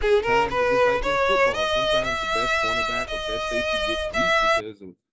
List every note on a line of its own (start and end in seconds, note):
0.01 0.23 G#4
0.23 0.48 A#4
0.50 1.01 B4
1.02 1.54 C#5
1.54 2.04 D#5
2.04 3.06 E5
3.07 4.10 D#5
4.13 4.60 E5